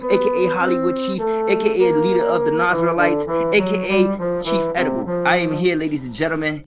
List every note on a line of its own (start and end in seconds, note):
0.00 0.58 B3
0.58 1.17 C4
1.17 1.76 A3
1.78 2.67 A#3
2.69 2.96 E3
2.96 3.25 D3
3.26 3.56 E3
3.58 3.87 F#3
3.88 4.17 G3
4.18 4.44 F3
4.44 4.73 E3
4.75 5.04 C3
5.05 5.64 F3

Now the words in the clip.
aka Hollywood Chief, aka leader of the Nazarelites, aka Chief Edible. I am here, ladies and gentlemen.